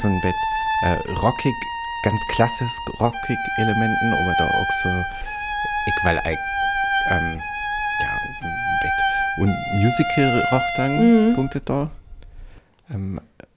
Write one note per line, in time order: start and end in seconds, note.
0.00 1.05 A5
1.06 3.12 A#5
3.12 5.23 G5
5.25 6.30 G#5
6.30 7.35 G5
7.38 8.41 G#5
8.41 9.45 G5
9.45 11.56 F5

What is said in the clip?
so ein Bett, äh, rockig, ganz klassisch rockig Elementen, aber da auch so, ich weil ich, ähm, ja, ein Bett und Musical rock dann, Mhm. gungt das da. Ähm,